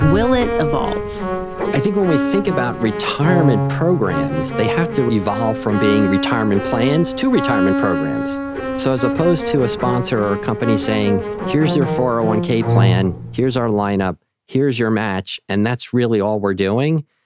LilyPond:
\new Staff \with { instrumentName = "double bass" } { \time 4/4 \tempo 4 = 147 cis'8 c'8 ais4 gis4 fis4 | gis4 cis'4 fis4 gis4 | cis2 cis'8 c'8 ais4 | gis4 c'4 cis'2 |
c'2 cis'2~ | cis'4 c'4 cis'8 c'8 ais8 gis8 | fis4 gis4 cis'8 c'8 ais8 gis8 | fis8 f8 dis4 f4 ais,4 | }